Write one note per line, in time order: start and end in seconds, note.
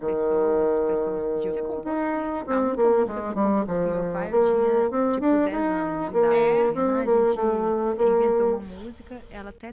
0.00 1.83 D#3
1.83 2.45 D#4
2.46 2.76 C4
2.76 3.06 A#3
3.07 3.34 G#3
3.34 3.65 G3
3.67 4.28 F3
4.31 4.90 A#3
4.90 5.20 C4
5.20 5.50 D4
5.50 6.12 D#4
6.13 6.74 A#3
6.74 7.05 C4
7.05 7.35 A#3
7.35 7.96 A3
7.96 8.58 A#3